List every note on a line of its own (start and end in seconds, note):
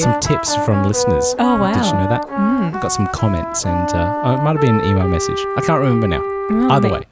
0.01 0.23 D4
0.25 0.47 E4
0.47 0.69 D4
0.69 0.92 C#4
0.92 1.37 B3
1.37 1.82 C#4
1.82 2.27 D4
2.28 2.72 C#4
2.72 3.17 F#4
3.17 3.62 E4
3.63 4.54 D4
4.56 5.00 A4
5.00 7.02 G4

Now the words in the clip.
some tips from listeners. Oh, wow. Did you know that? Mm. Got some comments, and uh, oh, it might have been an email message. I can't remember now. Oh, Either may- way.